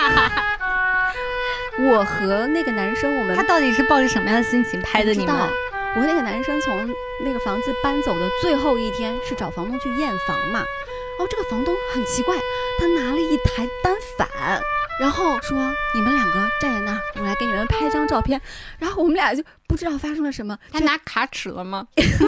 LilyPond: \new Staff \with { instrumentName = "oboe" } { \time 4/4 \tempo 4 = 105 a'8 gis'8 fis'4 b'4 a'8 gis'8 | a'1~ | a'4 b'4 g'4 c''4 | b'1~ |
b'4 cis''2 b'4~ | b'1~ | b'4 cis''8 d''8 e''8 cis''8 d''4~ | d''2 cis''4 a'4 | }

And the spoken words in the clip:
我和那个男生，我们他到底是抱着什么样的心情拍的你们我和那个男生从那个房子搬走的最后一天是找房东去验房嘛，哦，这个房东很奇怪，他拿了一台单反。然后说你们两个站在那儿，我来给你们拍张照片。然后我们俩就不知道发生了什么，他拿卡尺了吗？